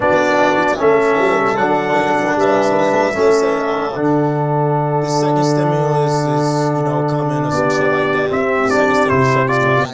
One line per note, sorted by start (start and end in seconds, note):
0.00 0.78 B3
0.00 0.76 D4
0.00 0.78 F#4
0.00 0.79 D5
0.76 1.19 A3
0.76 1.55 C#4
0.76 2.36 A4
0.76 1.57 E5
1.19 1.57 G3
1.57 2.35 F#3
1.57 3.13 D4
1.57 2.36 F#5
2.35 3.14 G3
2.35 3.14 B4
2.35 3.94 E5
3.13 3.95 A3
3.13 3.92 C#4
3.13 7.49 A4
3.94 7.50 D3
3.94 8.28 D4
3.94 7.49 F#5
7.49 8.30 B3
7.49 9.85 G4
7.49 8.28 D5
8.28 8.68 C4
8.28 9.09 C4
8.28 8.70 E5
8.68 9.08 D4
8.68 9.09 D5
9.08 9.85 C3
9.08 9.47 E4
9.08 9.48 C5
9.47 9.85 F4
9.47 9.85 D5